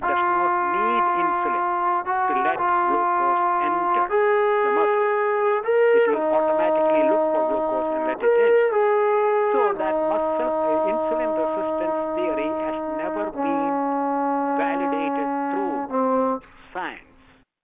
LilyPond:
\new Staff \with { instrumentName = "trombone" } { \time 4/4 \tempo 4 = 117 f'1 | fis'4 f'2. | gis'2. ais'4 | dis'1 |
ais'4 gis'2 dis'4~ | dis'1~ | dis'2 cis'2~ | cis'2. c'4 | }